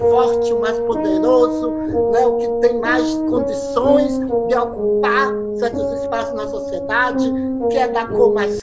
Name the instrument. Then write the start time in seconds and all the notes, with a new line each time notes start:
tuba
0.00 A#3
0.94 D#4
1.92 A#3
2.84 D#4
3.35 C#4
3.84 C4
4.29 A#3
4.76 G#3
5.72 C#4
7.13 C4
7.60 A#3
8.10 G#3